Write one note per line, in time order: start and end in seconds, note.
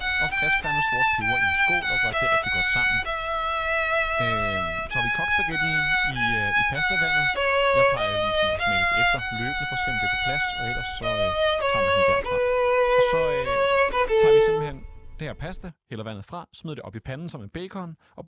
0.00 0.31 F#5
0.31 0.62 G5
0.63 1.20 A5
1.20 1.81 G5
1.81 2.12 F#5
2.12 2.43 E5
2.43 3.04 F#5
3.05 4.88 E5
4.90 5.51 G#5
5.51 6.12 F#5
6.15 6.74 G#5
6.74 7.35 F#5
7.35 7.96 C#5
7.96 8.57 D#5
8.59 9.18 F5
9.18 11.02 F#5
11.02 11.60 D#5
11.60 12.21 C#5
12.24 13.44 B4
13.44 13.90 C#5
13.91 14.07 B4
14.08 14.69 A4